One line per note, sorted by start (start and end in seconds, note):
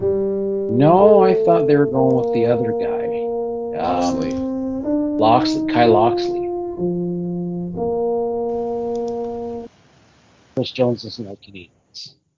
0.00 0.96 G3
0.99 1.93 A3
1.93 3.86 A#3
3.86 4.83 C4
4.84 5.32 D4
5.32 5.81 D#4
5.83 6.77 F4
6.77 7.74 F3
7.76 9.67 A#3